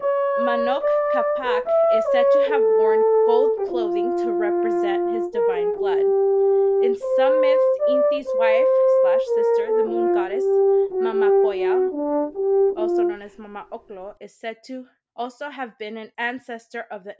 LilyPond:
\new Staff \with { instrumentName = "horn" } { \time 4/4 \tempo 4 = 146 cis''2 d''4. b'8 | e''4 cis''4 a'2~ | a'8. g'16 f'2.~ | f'4 ais'8 gis'8 g'2~ |
g'4 c''2 d''4 | c''2~ c''8 ais'4 a'8 | f'4 g'4. fis'8 g'4 | fis'4 d'4 g'4 f'4 | }